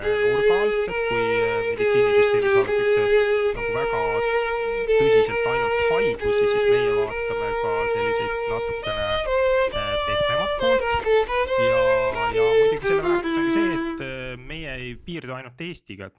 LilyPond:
\new Staff \with { instrumentName = "violin" } { \time 4/4 \tempo 4 = 136 gis'2 ais'2 | gis'4. g'8 gis'2 | ais'2. a'4 | ais'2 gis'2 |
ais'1 | dis''4 c''4 d''2 | c''8 ais'8 a'8 b'8 c''4. ais'8 | a'4 g'8 f'8 e'2 | }